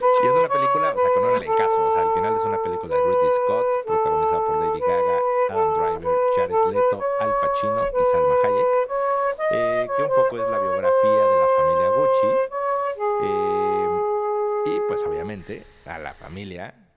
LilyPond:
\new Staff \with { instrumentName = "saxophone" } { \time 4/4 \tempo 4 = 125 b'4 cis''4 b'4 a'4~ | a'2 b'2 | a'2 b'4. a'8~ | a'8 b'4 a'8 b'8 cis''4.~ |
cis''8 b'2 cis''4 dis''8~ | dis''8 cis''8 c''8 cis''4 c''4.~ | c''2 cis''4 gis'4~ | gis'1 | }